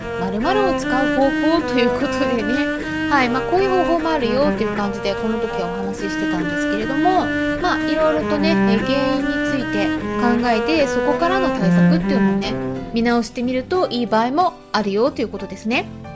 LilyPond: \new Staff \with { instrumentName = "cello" } { \time 4/4 \tempo 4 = 150 ais4 c'4 d'4 dis'4 | b4 c'4 d'4 dis'4 | ais4 c'4 ais8 gis8 g8 gis8 | ais2. dis'4 |
d'4 dis'4 d'4 dis'4 | ais8 gis8 g4 c'4 d'4 | dis'4 gis4 ais4 b4 | c'4 f4 g4 c4 | }